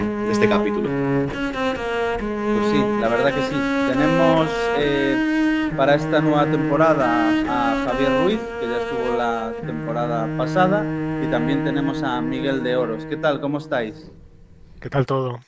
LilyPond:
\new Staff \with { instrumentName = "cello" } { \time 4/4 \tempo 4 = 137 gis2 cis4 cis'8 c'8 | ais4 gis2 ais8 c'8 | cis'4 c'4 ais4 dis'4~ | dis'4 dis2. |
dis'4 cis'4 c'4 ais4~ | ais2 dis2~ | dis1~ | dis1 | }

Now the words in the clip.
de este capítulo. Pues sí, la verdad que sí. Tenemos eh, para esta nueva temporada a Javier Ruiz, que ya estuvo la temporada pasada, y también tenemos a Miguel de Oros. ¿Qué tal? ¿Cómo estáis? ¿Qué tal todo?